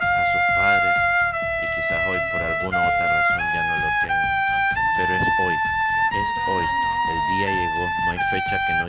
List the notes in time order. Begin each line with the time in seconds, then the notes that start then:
0.00 F5
1.32 E5
2.71 F5
3.38 G#5
4.08 G5
4.75 A5
6.11 A#5
7.45 A5
8.16 G5